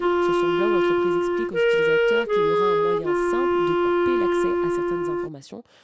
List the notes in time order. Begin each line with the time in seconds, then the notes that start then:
0.00 F4
1.52 A#4
2.26 G#4
3.02 F4